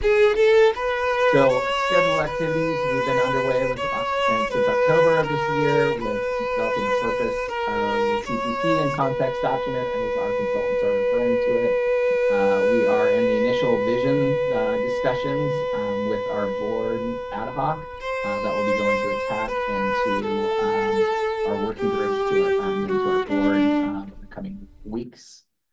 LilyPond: \new Staff \with { instrumentName = "violin" } { \time 4/4 \tempo 4 = 80 gis'8 a'8 b'4 cis''4 b'4~ | b'4 cis''4 b'4 ais'4 | b'2 ais'4 cis''4 | b'1~ |
b'1~ | b'1 | c''2 b'4 a'4~ | a'4 g'4. fis'8 d'4 | }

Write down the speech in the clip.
So scheduled activities, we've been underway with and since October of this year with developing a purpose the CTP and context document, and as our consultants are referring to it. Uh, we are in the initial vision uh, discussions um, with our board ad hoc uh, that will be going to the TAC and to um, our working groups to our and then to our board um, in the coming weeks.